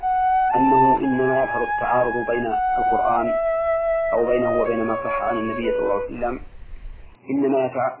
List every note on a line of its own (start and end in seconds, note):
0.00 0.49 F#5
0.49 0.99 A5
1.02 2.47 G#5
2.47 3.18 F#5
3.18 4.16 E5
4.16 4.64 D#5
4.64 5.62 C#5
5.62 6.11 B4